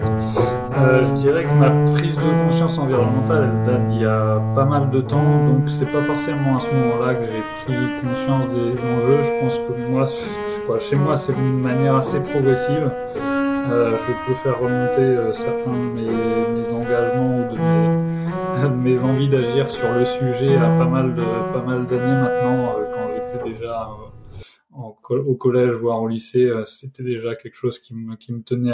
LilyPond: \new Staff \with { instrumentName = "double bass" } { \time 4/4 \tempo 4 = 82 a,8 b,8 cis4 d4 e4 | a,2. d4 | d'4 ais4 dis'8 d'8 c'4 | ais2 gis4 fis8 gis8 |
ais8 fis16 d'16 b4 cis'4 dis'4 | b4 ais8 gis8 ais4 b4 | e4 fis4 gis8 ais8 b4 | e4 fis4 b2 | }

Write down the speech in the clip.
Euh, je dirais que ma prise de conscience environnementale, elle date d'il y a pas mal de temps, donc c'est pas forcément à ce moment-là que j'ai pris conscience des enjeux. Je pense que moi, je, quoi, chez moi, c'est venu de manière assez progressive. Euh, je peux faire remonter euh, certains de mes, engagements ou de mes de mes envies d'agir sur le sujet à pas mal de pas mal d'années maintenant, euh, quand j'étais déjà au collège voire au lycée, euh, c'était déjà quelque chose qui me, qui me tenait